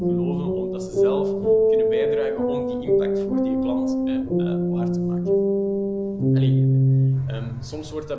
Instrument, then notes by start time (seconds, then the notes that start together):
tuba
0.00 F3
0.44 F#3
0.94 G3
1.42 A3
2.36 B3
2.86 G3
3.29 C4
4.29 F3
5.24 G3
6.19 C3